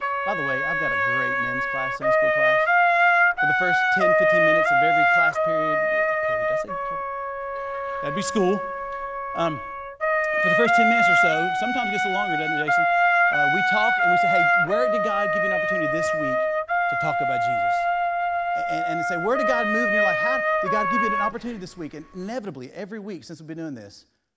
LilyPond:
\new Staff \with { instrumentName = "trumpet" } { \time 4/4 \tempo 4 = 90 cis''2. dis''4 | f''4 fis''4 dis''4 f''4 | dis''2 cis''2~ | cis''2. dis''4 |
f''4 fis''2 f''4 | fis''4 f''4 dis''2~ | dis''4 f''2.~ | f''4 dis''2 cis''4 | }